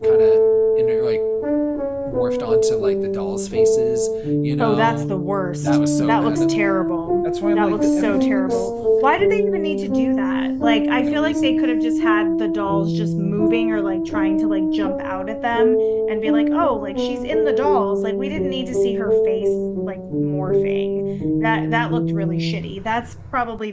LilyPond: \new Staff \with { instrumentName = "tuba" } { \time 4/4 \tempo 4 = 85 a2 d'8 cis'8 b8 a8 | g4 a4 d2 | d'4 e'4 f'8 e'8 d'8 c'8 | ais8 a8 g4 c'4 d'4 |
dis'4 e'4 e4 e'4 | dis'4 cis'4 a4 d'8 cis'8 | b8 a8 g4 fis8 g8 a8 g8 | fis8 d8 g4 dis4 e4 | }